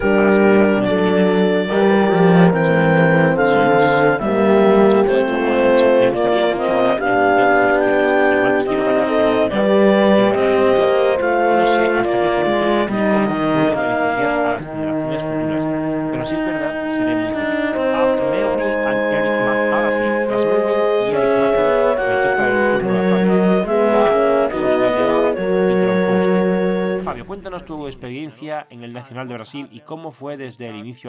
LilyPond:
<<
  \new Staff \with { instrumentName = "clarinet" } { \time 4/4 \tempo 4 = 71 ais'4 d''2 g''4 | f''4 e''4 c''4~ c''16 d''8 dis''16~ | dis''16 f''4 g''4 dis''4 d''8.~ | d''16 dis''4 f''4 d''4 dis''8.~ |
dis''16 f''4 g''2~ g''8.~ | g''2 gis''2 | dis''4 e''4 fis''4 cis''8 dis''8 | e''4 dis''4 cis''2 | }
  \new Staff \with { instrumentName = "horn" } { \time 4/4 g'4 a'4 ais'2 | a'4 g'4~ g'16 f'4.~ f'16~ | f'16 g'2~ g'8 a'8 b'8.~ | b'16 c''2 ais'4.~ ais'16~ |
ais'1~ | ais'4 c''2.~ | c''4 cis''4. b'8 ais'4 | gis'4 fis'8 gis'8 ais'2 | }
  \new Staff \with { instrumentName = "horn" } { \time 4/4 d'2 g'4 c'4~ | c'4 ais4 c'4~ c'16 ais8 c'16~ | c'16 d'2 dis'4 g'8.~ | g'4~ g'16 f'2 dis'8.~ |
dis'8. d'8 dis'2~ dis'8.~ | dis'1 | gis'2 fis'2 | b8 cis'8 dis'8 e'8 fis'2 | }
  \new Staff \with { instrumentName = "cello" } { \time 4/4 g4 fis4 g8 f8 e4 | d4 g4 a4~ a16 ais8.~ | ais16 b2 c'4 g8.~ | g16 c'8 ais8 a4 ais8 gis8 g8 dis16~ |
dis16 ais4 dis2 dis'8.~ | dis'8 d'8 c'8 ais8 gis2~ | gis4 cis'8 b8 ais8 gis8 fis4 | gis8 ais8 b4 fis2 | }
>>